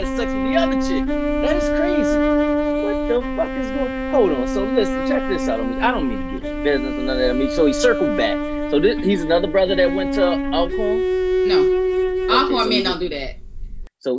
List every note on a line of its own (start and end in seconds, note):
0.00 1.07 C4
1.07 3.19 D4
3.19 6.41 C4
6.41 9.62 D4
9.66 10.69 C#4
10.69 12.83 F#4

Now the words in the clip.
had sex with the other chick. That is crazy. What the fuck is going? Hold on. So listen, check this out. I mean, I don't mean to get in your business or none of that. I mean, so he circled back. So this, he's Mhm. another brother that went to Alcorn. No, All Okay, so men don't do that. So